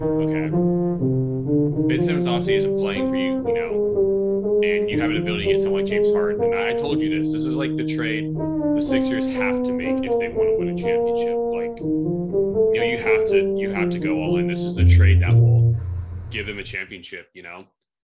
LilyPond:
\new Staff \with { instrumentName = "tuba" } { \time 4/4 \tempo 4 = 122 dis4 f4 c4 d8 dis8 | f4 g4 c'4 ais8 gis8 | g4 gis4 dis8 f8 g4 | gis4 ais4 dis2~ |
dis4 dis'8 d'8 c'4 b4 | c'8 ais8 a8 f8 ais2 | dis8 f8 g8 a8 ais8 a8 g4 | f8 dis8 f4 f,4 ais,4 | }